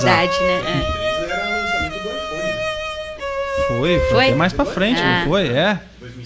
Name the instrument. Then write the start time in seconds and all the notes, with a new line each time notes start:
violin
0.00 C#5
0.62 D#5
1.28 F5
1.89 D#5
3.19 C#5
3.83 C5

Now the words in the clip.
cidade, né? 2003 era o lançamento do iPhone, né? Foi, foi, Foi? até mais para frente, Ah. não foi? É.